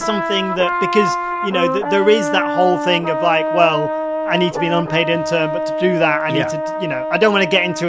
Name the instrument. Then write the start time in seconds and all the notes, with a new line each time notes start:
trombone
0.00 E4
0.61 F4
1.51 C4
1.82 D4
3.02 D#4
4.55 D4
4.86 D#4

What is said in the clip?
something that, because, you know, th- there is that whole thing of like, well, I need to be an unpaid intern, but to do that, I need Yeah. to, you know, I don't want to get into